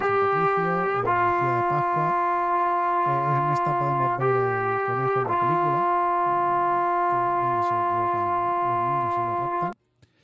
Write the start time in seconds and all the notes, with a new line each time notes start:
0.00 G4
1.05 F4
4.20 G4
5.27 F4